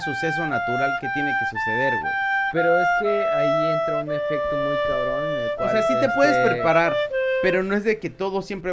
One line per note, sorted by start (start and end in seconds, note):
0.00 0.49 G5
0.49 1.00 F5
1.01 1.52 G5
1.54 2.02 A5
2.02 2.53 G5
2.55 3.03 F5
3.03 4.04 E5
4.06 5.57 D5
5.57 6.05 E5
6.05 6.56 F5
6.57 6.82 E5
6.83 7.08 D5
7.10 7.60 C5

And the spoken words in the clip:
suceso natural que tiene que suceder, güey. Pero es que ahí entra un efecto muy cabrón en el O cual. sea, sí te puedes este, preparar, pero no es de que todo siempre